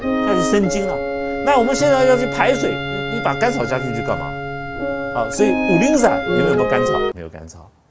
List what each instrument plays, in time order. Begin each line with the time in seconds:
0.00 tuba C4, horn D#4 G#4, oboe D#5
0.60 horn C#4, tuba C#4, oboe F5
1.78 tuba C#3
4.78 tuba C#4
5.34 tuba C4, horn D#4, oboe G#5
5.95 tuba C#4, horn C#4, oboe F5
6.23 tuba F3, horn G#4 C#5
6.53 tuba G#3, horn C5, oboe D#5
6.84 horn F#4
6.99 horn A#4